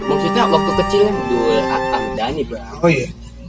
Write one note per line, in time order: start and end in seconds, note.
0.00 1.11 G3
0.00 2.17 G4
0.00 1.09 D5
0.00 1.11 A#5
1.11 2.17 C4
1.11 2.17 C5
1.11 2.17 A5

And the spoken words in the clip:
Maksudnya waktu kecilnya dul Ahmad Dhani bang oh iya.